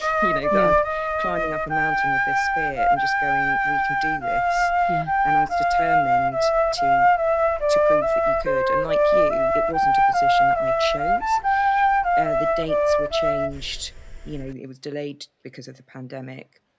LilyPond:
\new Staff \with { instrumentName = "flute" } { \time 4/4 \tempo 4 = 142 dis''4 d''4 dis''2 | g''2~ g''8 f''8 g''4~ | g''2 f''2 | g''4 f''2 e''4 |
f''4 e''4 d''4 e''4 | c''4 d''4 e''4 g''4 | f''4 e''4 f''8 a''8 g''4~ | g''8 f''8 e''4 d''4 e''4 | }